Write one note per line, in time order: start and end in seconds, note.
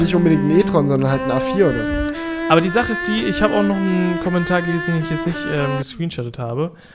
0.00 1.06 G3
1.07 1.60 C4
1.60 2.13 D4
2.13 2.66 E4
2.66 3.19 F4
3.20 3.72 D4
3.72 4.25 E4
4.27 5.00 F4
5.00 5.27 E4
5.32 5.57 D4
5.57 5.82 C4